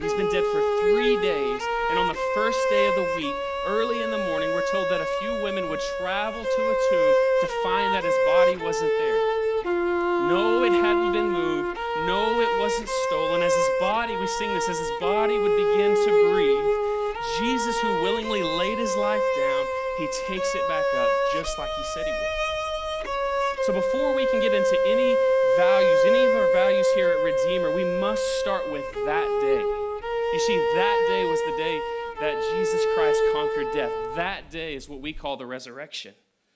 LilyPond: \new Staff \with { instrumentName = "violin" } { \time 4/4 \tempo 4 = 56 gis'4. ais'8 c''4 cis''4~ | cis''2 c''4 ais'8 c''8 | a'4 f'2 ais'4 | c''4 ais'4 gis'2 |
ais'4 c''2 cis''4 | dis''4. cis''8 c''2~ | c''2. gis'4 | ais'2 a'2 | }